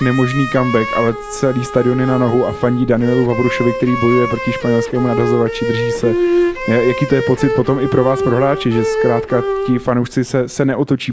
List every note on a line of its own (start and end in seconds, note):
0.00 0.55 D#5
0.55 1.09 C#5
1.09 3.00 G#4
3.01 3.29 A#4
3.29 3.84 C5
3.86 4.36 C#5
4.36 4.61 C5
4.61 4.88 A#4
4.95 5.46 G#4
5.46 6.01 A#4
6.01 6.55 F4
6.55 7.09 C5
7.09 7.36 A#4
7.37 7.64 A4
7.64 8.70 G4
8.70 9.25 A4
9.28 9.83 G4